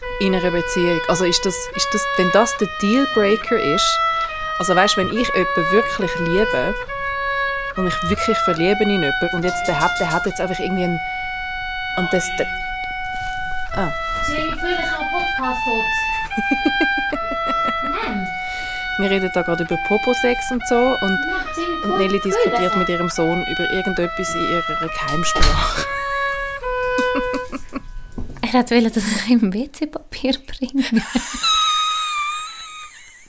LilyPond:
\new Staff \with { instrumentName = "oboe" } { \time 4/4 \tempo 4 = 70 b'2 cis''4 dis''4 | e''4 dis''4 cis''4 b'4 | cis''4 dis''8 e''8 fis''4 f''4 | fis''1 |
e''4 fis''8 g''8 a''4 g''4 | e''4 fis''2 g''4 | fis''4 dis''4 e''4 fis''4 | e''4 dis''4 cis''4 b'4 | }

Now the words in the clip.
in einer Beziehung? Also ist das, ist das wenn das der Dealbreaker ist, also weißt, wenn ich jemanden wirklich liebe und mich wirklich verliebe in jemanden und jetzt der hat, der hat jetzt einfach irgendwie ein und das, das ah. Jamie, fühl dich am Podcast tot. Nein. Wir reden da gerade über Poposex und so und, Nein, Jamie, und Nelly diskutiert mit ihrem Sohn über irgendetwas in ihrer Geheimsprache. Er hat wollen, dass ich ihm WC-Papier bringe.